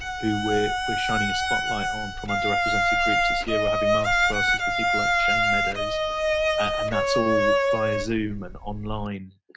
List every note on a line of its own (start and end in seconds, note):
0.00 2.28 F#5
2.28 3.43 F5
3.48 4.04 D#5
4.04 4.33 F5
4.33 4.58 F#5
4.58 5.74 F5
5.75 6.91 D#5
6.91 8.07 C#5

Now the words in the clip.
who we're we're shining a spotlight on from underrepresented groups this year. We're having masterclasses with people like Shane Meadows, uh, and that's all via Zoom and online.